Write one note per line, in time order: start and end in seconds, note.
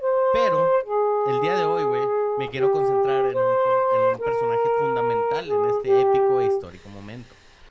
0.00 0.83 C5
0.83 2.49 G#4
2.53 3.33 G4
3.33 4.16 C5
4.18 5.43 A#4
5.43 5.82 G#4
5.82 6.65 G4